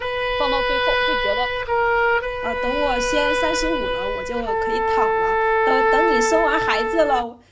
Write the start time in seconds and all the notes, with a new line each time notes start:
0.00 B4
1.67 A#4
2.21 B4
4.45 A4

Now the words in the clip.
放到最后，就觉得啊，等我先三十五了，我就可以躺了。等等你生完孩子了。